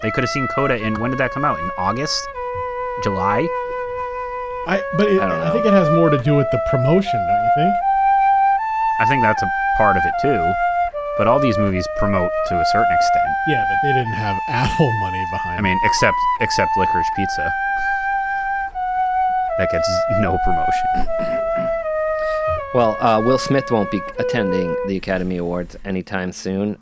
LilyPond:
\new Staff \with { instrumentName = "flute" } { \time 4/4 \tempo 4 = 77 e''4 cis''2 b'4~ | b'2 cis''4 d''4 | e''4 f''4 g''4 a''4 | g''4 f''4 d''4 dis''4 |
f''4 g''4 a''2 | ais''8 b''8 a''4 g''2 | fis''4 e''4 fis''4 e''4 | dis''4 cis''2 b'4 | }